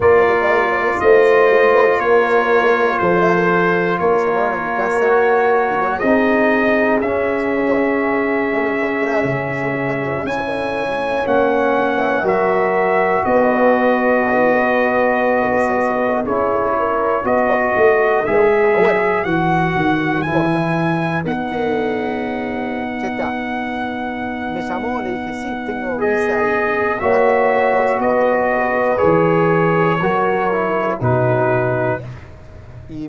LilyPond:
<<
  \new Staff \with { instrumentName = "trumpet" } { \time 4/4 \tempo 4 = 60 d''4 dis''4 cis''4 c''4 | cis''2 dis''4 e''4~ | e''2~ e''16 gis''4 fis''8.~ | fis''16 e''4 dis''2~ dis''8.~ |
dis''16 cis''4 dis''4 e''4 fis''8.~ | fis''16 gis''4 fis''2~ fis''8.~ | fis''2 dis''4 e''4 | dis''4 cis''2 b'4 | }
  \new Staff \with { instrumentName = "horn" } { \time 4/4 ais'4 c''4 ais'4 a'4 | ais'2 gis'2~ | gis'2~ gis'16 cis''4.~ cis''16~ | cis''16 ais'4 b'2~ b'8.~ |
b'16 gis'8 ais'8 b'2~ b'8.~ | b'1~ | b'2. cis''4 | b'2 ais'4 fis'4 | }
  \new Staff \with { instrumentName = "trombone" } { \time 4/4 f'1~ | f'4 fis'4 dis'4 cis'4~ | cis'2~ cis'16 e'4 cis'8.~ | cis'16 fis'2.~ fis'8.~ |
fis'16 e'4 fis'4 gis'4 fis'8.~ | fis'16 e'4 dis'2~ dis'8.~ | dis'2 gis'4 fis'4~ | fis'4 gis'4 fis'8 e'8 dis'4 | }
  \new Staff \with { instrumentName = "tuba" } { \time 4/4 ais4 a4 ais4 f4 | ais2 c'4 cis'4~ | cis'4~ cis'16 cis4 cis'4 ais8.~ | ais16 fis4 b2~ b8.~ |
b16 cis'4 b8 a8 gis8 fis8 e8 dis16~ | dis16 e4 b2~ b8.~ | b2. ais4 | b4 e4 fis4 b,4 | }
>>